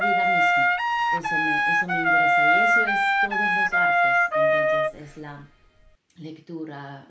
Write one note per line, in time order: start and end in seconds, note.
0.00 0.78 F5
0.78 1.19 A#5
1.23 1.85 G#5
1.88 2.04 F#5
2.04 2.86 F5
2.86 3.27 G5
3.29 3.70 G#5
3.71 4.31 F5
4.31 4.93 D#5